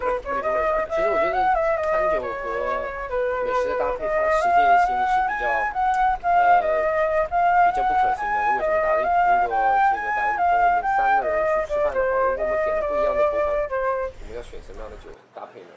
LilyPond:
\new Staff \with { instrumentName = "flute" } { \time 4/4 \tempo 4 = 136 b'8 cis''8 dis''4 e''4 fis''8 e''8 | dis''4 cis''2 b'4~ | b'4 dis''4 f''4 fis''4 | gis''4 fis''4 f''4 dis''4~ |
dis''8 f''4 fis''4 gis''4 dis''8~ | dis''8 f''4 g''4 gis''4 f''8~ | f''8 g''4 dis''4 d''8 c''4 | dis''4 d''2 c''4 | }